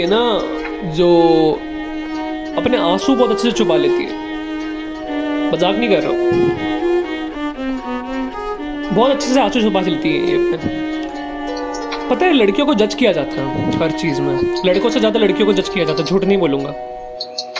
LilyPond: \new Staff \with { instrumentName = "viola" } { \time 4/4 \tempo 4 = 119 dis'2 f'4 dis'4~ | dis'4 d'4 g'4 f'4 | dis'2 d'4 dis'4 | f'4 dis'8 f'8 dis'8 d'8 c'8 b8 |
c'8 gis'8 d'2 dis'4 | f'4 dis'4 d'2~ | d'2 dis'2 | f'4 dis'4 d'4 g'4 | }